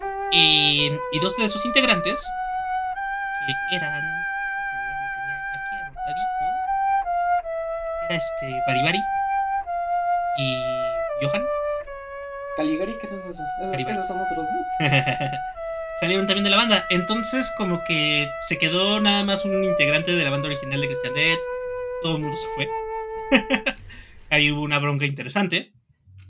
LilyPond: \new Staff \with { instrumentName = "flute" } { \time 4/4 \tempo 4 = 81 g'4 b'4 d''4 fis''4 | g''1 | fis''4 g''8 f''8 e''4. f''8 | g''4 f''4 e''4 d''4 |
cis''2 fis''2~ | fis''4 e''2.~ | e''4 cis''4 d''4 cis''4 | b'2 a'2 | }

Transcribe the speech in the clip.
Y dos de sus integrantes, que eran, déjame ver, lo tenía aquí anotadito. Era este, Baribari y Johan. Caligari, ¿qué no es eso? Esos, son otros, ¿no? salieron también de la banda. Entonces, como que se quedó nada más un integrante de la banda original de Christian Dead todo el mundo se fue. Ahí hubo una bronca interesante.